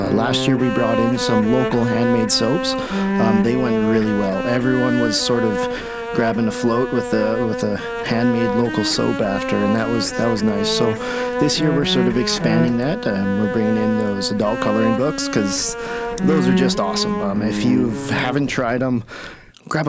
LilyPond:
\new Staff \with { instrumentName = "cello" } { \time 4/4 \tempo 4 = 104 c4 c'4 b8 a8 b4 | c'4 g4 a4 b8 c'8 | d'4 b4 ais4 b4~ | b4. ais8 b4 dis'8 cis'8 |
c'4 cis'8 b8 a4 b4 | e8 fis8 gis8 e8 b2~ | b4 c'4 cis'4 ais4 | fis4 gis4 gis,4 cis4 | }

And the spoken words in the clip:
Uh, last year, we brought in some local handmade soaps. Um, they went really well. Everyone was sort of grabbing a float with a with a handmade local soap after, and that was that was nice. So this year, we're sort of expanding that. Um, we're bringing in those adult coloring books because those are just awesome. Um, if you haven't tried them grab